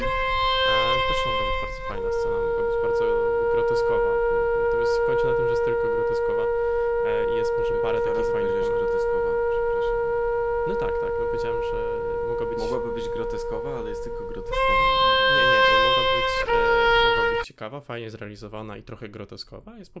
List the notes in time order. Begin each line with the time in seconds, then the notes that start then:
0.00 C5
1.93 A#4
14.51 C5
16.46 A#4